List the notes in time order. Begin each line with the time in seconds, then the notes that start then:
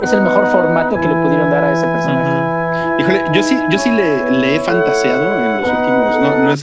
0.00 B3 D#4 B4 F#5
0.92 E3 E4 G#5
2.81 E4
3.25 D#4
3.74 C#4 C#5
4.19 B3
4.67 A3 F#5
5.61 B3 D#4 B4
6.11 A4